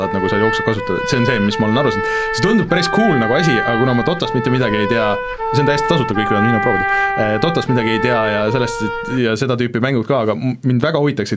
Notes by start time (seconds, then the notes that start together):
0.00 A4
0.76 B4
1.50 A4
2.69 G4
4.21 A4
4.59 B4
5.38 A4
6.14 G4
7.66 A4
8.45 A#4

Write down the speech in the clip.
saad nagu seal jooksvalt kasutada, et see on see, mis ma olen aru saanud. see tundub päris cool nagu asi, aga kuna ma Dotast mitte midagi ei tea, see on täiesti tasuta, kõik võivad minna proovida, Dotast midagi ei tea ja sellest ja seda tüüpi mängud ka, aga mind väga huvitaks,